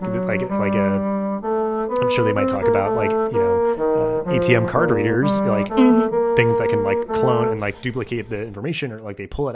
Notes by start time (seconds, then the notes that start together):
0.00 F#3
0.48 G3
1.41 A3
1.87 B3
2.34 C4
2.60 A#3
2.83 A3
3.32 A#3
3.76 D#3
4.24 F3
4.72 A#2
5.21 G3
5.68 A3
6.10 A#3
7.07 A3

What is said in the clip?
like like a I'm sure they might talk about like you know uh, ATM card readers, like mm-hmm. things that can like clone and like duplicate the information, or like they pull it